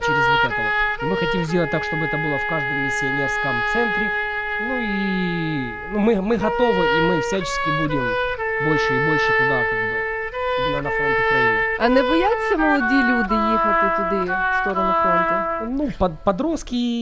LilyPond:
\new Staff \with { instrumentName = "oboe" } { \time 4/4 \tempo 4 = 122 ais'4 gis'4 ais'4 gis'4~ | gis'1~ | gis'1~ | gis'4 ais'2 cis''4 |
b'4 a'2.~ | a'4 b'4 a'2 | b'4 a'8 g'8 fis'4 e'4~ | e'4 fis'4 e'2 | }